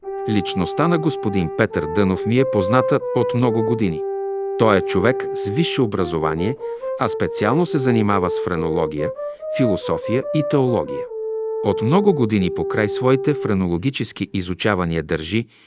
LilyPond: \new Staff \with { instrumentName = "horn" } { \time 4/4 \tempo 4 = 141 g'1 | a'4 g'8 c''4. b'4 | a'4 g'2.~ | g'2 f'8 g'8 a'8 ais'8 |
c''8 a'8 ais'4 g'4 a'4 | ais'4 c''8 d''8 dis''4 b'8 c''8 | d''4 c''8 b'8 a'2~ | a'4 g'2. | }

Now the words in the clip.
личността на господин Петър Дънов ми е позната от много години. Той е човек с висше образование, а специално се занимава с френология, философия и теология. От много години покрай своите френологически изучавания държи